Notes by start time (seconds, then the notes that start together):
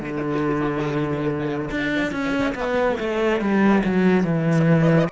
0.00 D3
1.71 D4
2.11 C#4
2.54 B3
2.99 A3
3.40 G3
3.83 F#3
4.24 E3